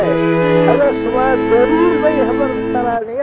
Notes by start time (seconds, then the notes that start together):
0.00 E3 E4 G#4 B4
0.40 D4
0.80 A2 C4 E4 A4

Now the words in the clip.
ہے اگر شما دلیل بھئی خبر سرانیہ